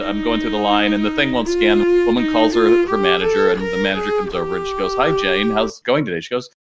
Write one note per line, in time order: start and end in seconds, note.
0.00 1.43 D#4
1.46 2.16 F4
2.16 2.51 D#4
2.52 2.87 F4
2.87 3.21 G4
3.21 3.56 A4
3.60 3.93 A#4
3.93 4.28 G#4
4.33 5.70 G4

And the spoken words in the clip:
I'm going through the line, and the thing won't scan. The woman calls her her manager, and the manager comes over and she goes, "Hi, Jane, how's it going today?" She goes,